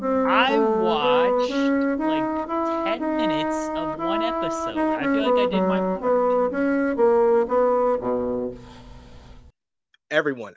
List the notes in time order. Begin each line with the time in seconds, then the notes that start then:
0.00 C4
0.47 A3
0.99 B3
1.48 C#4
1.97 D#4
2.47 E4
2.99 D#4
3.97 E4
4.75 D#4
5.00 C#4
5.22 B3
5.51 F#3
6.00 B3
6.50 C#4
6.96 A#3
7.48 B3
8.00 B2